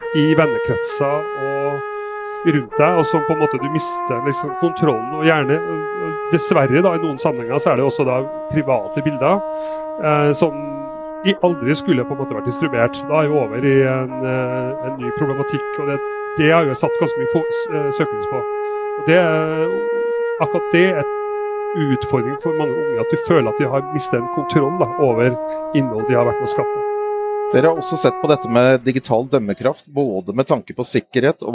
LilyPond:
\new Staff \with { instrumentName = "trombone" } { \time 4/4 \tempo 4 = 67 ais'4 gis'2 a'4 | f'4 fis'4 gis'2 | ais'4 dis'2.~ | dis'8. cis'2. dis'16~ |
dis'8. gis'2 ais'4 gis'16~ | gis'4.~ gis'16 ais'4 gis'4~ gis'16~ | gis'4 ais'4 gis'8 fis'8 f'4 | dis'4 gis'2 fis'4 | }